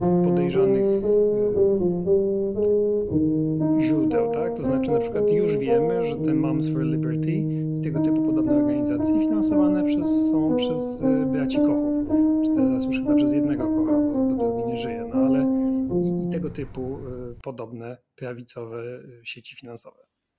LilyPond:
\new Staff \with { instrumentName = "tuba" } { \time 4/4 \tempo 4 = 117 f4 g4 gis4 g8 f8 | g4 gis4 dis4 dis'4 | ais4 c'8 ais8 gis4 ais4 | dis2.~ dis8 dis'8~ |
dis'8 d'4 dis'4 d'4 dis'8~ | dis'8 b4 c'4 d'4 dis'8~ | dis'8 c'4 d'4 dis'8 d'8 c'8 | ais4. c'4. f4 | }